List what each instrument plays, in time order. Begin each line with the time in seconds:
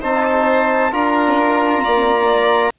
0.00 bassoon C4, trombone D#4, violin C5, trumpet A5
0.91 bassoon D4, trombone F4, violin A#4, trumpet A#5
1.83 bassoon A#3, violin D5